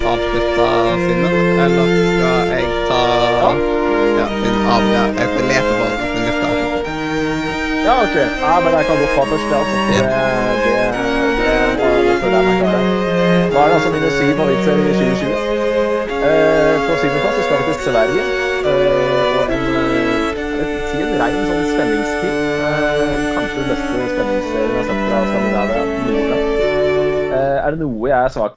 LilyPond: <<
  \new Staff \with { instrumentName = "violin" } { \time 4/4 \tempo 4 = 70 d''4 c''4 f''4 d''4 | ais'4 dis''4 f''2 | g''2~ g''16 gis''8 ais''4 gis''16~ | gis''8. fis''4 f''4 dis''4 f''16~ |
f''16 fis''8 dis''2 f''4~ f''16~ | f''8. fis''4 d''4 e''4 fis''16~ | fis''1~ | fis''4 e''4. d''4. | }
  \new Staff \with { instrumentName = "violin" } { \time 4/4 ais'4. a'4. ais'4 | f'4 ais'4 c''4 ais'4~ | ais'4.~ ais'16 c''4 cis''4 c''16~ | c''8. ais'4 gis'8 ais'8 c''4 cis''16~ |
cis''4.~ cis''16 c''4 cis''4~ cis''16~ | cis''4.~ cis''16 b'4 a'4~ a'16~ | a'1 | b'2 a'2 | }
  \new Staff \with { instrumentName = "viola" } { \time 4/4 f'1 | d'4 dis'2 d'4 | dis'1~ | dis'8. cis'8 dis'8 f'8 fis'8 gis'4~ gis'16~ |
gis'8. ais'4 gis'2~ gis'16~ | gis'8. fis'2 e'4 d'16~ | d'1~ | d'2 cis'4 fis'4 | }
  \new Staff \with { instrumentName = "cello" } { \time 4/4 ais4 f2 ais4~ | ais8 gis8 g4 gis4 ais4 | dis8. dis'8 d'8 c'8 ais8 gis8 g8 gis16~ | gis8. ais8 c'8 cis'8 fis4 f8 dis16~ |
dis16 cis8 fis4 gis4 cis'4 b16~ | b8. ais4 b4 cis'4 d'16~ | d'2 d4 d'8 cis'8 | b8 a8 g4 a4 d4 | }
>>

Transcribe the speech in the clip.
avslutte, Simen, eller skal jeg ta Ja. Ja, siden Adria Jeg skal lese på Adrian sin liste etterpå. Ja, OK. Nei, men jeg kan godt ta først, det, altså. Ja. Det, det, det, nå, nå føler jeg meg klar her. Da er det altså mine syv favorittserier i 2020. Eh, på syvendeplass skal vi til Sverige. Eh, og en eh, jeg vil si en rein sånn spenningskrim. Eh, kanskje den beste spenningsserien jeg har sett fra Skandinavia noen gang. Eh, er det noe jeg er svak